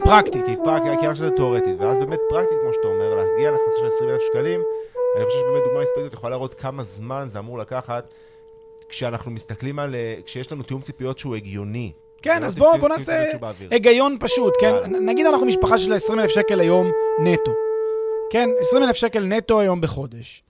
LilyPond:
\new Staff \with { instrumentName = "horn" } { \time 4/4 \tempo 4 = 101 g'8 fis'8 e'4 fis'4 g'8 a'8~ | a'1~ | a'16 b'2 a'4.~ a'16~ | a'1~ |
a'1~ | a'1 | b'4 fis'2 a'4~ | a'2. b'4 | }